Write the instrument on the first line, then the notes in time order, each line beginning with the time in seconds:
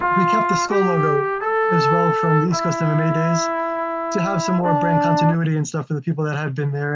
trombone
0.00 F4
0.69 G4
1.41 A4
2.51 E4
4.63 D4